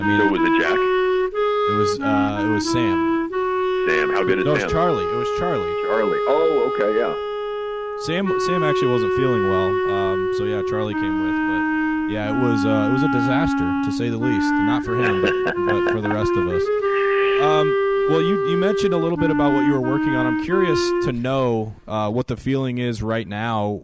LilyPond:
\new Staff \with { instrumentName = "clarinet" } { \time 4/4 \tempo 4 = 91 dis'8 e'8 fis'4 gis'4 cis'8 dis'8 | e'4 fis'2 gis'4~ | gis'1~ | gis'8 fis'2.~ fis'8~ |
fis'8 dis'2 cis'4.~ | cis'4. d'4 fis'4 f'8~ | f'16 dis'16 f'8 g'16 gis'16 g'2~ g'8~ | g'4 d'4 dis'4 f'4 | }